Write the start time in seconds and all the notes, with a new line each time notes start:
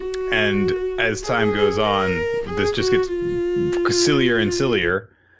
0.00 F#4
1.23 G#4
1.84 A#4
2.46 G#4
2.77 F#4
3.07 F4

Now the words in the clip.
and as time goes on, this just gets sillier and sillier